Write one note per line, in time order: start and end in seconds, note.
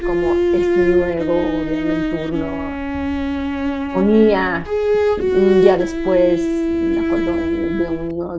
0.00 1.15 F4
1.18 2.32 D#4
2.32 4.63 C#4
4.65 5.19 G#4
5.19 5.76 F#4
5.77 8.08 E4